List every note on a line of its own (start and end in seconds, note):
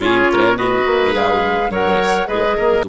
0.00 0.55 C#4
0.00 0.56 F4
0.00 0.32 G#4
0.00 0.57 C#5
0.32 0.57 A#4
0.56 0.86 B3
0.56 1.12 F#4
0.56 1.71 B4
0.56 1.14 D#5
0.86 1.14 A#3
1.12 1.70 G#3
1.12 1.69 G#4
1.12 1.72 F5
1.70 2.27 F#3
1.70 2.27 A#4
1.70 2.27 C#5
1.70 2.27 F#5
2.27 2.56 G#3
2.27 2.83 G#4
2.27 2.56 B4
2.27 2.83 D#5
2.56 2.83 A#3
2.56 2.83 A#4